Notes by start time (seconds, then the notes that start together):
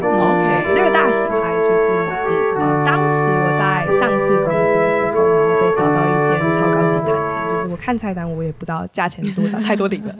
0.00 A#3 D4 F4 D5
0.63 G3 E4 A#4
1.28 A3 A4 C#5
2.09 F#4
2.24 G4
2.55 D3 F#4 D5
3.86 G3 G4 B4
4.45 G#3 E4 E5
5.12 A3 A4 C#5
5.76 D3 F#4 D5
6.39 E3 E4 G#4
7.03 A3 A4 C#5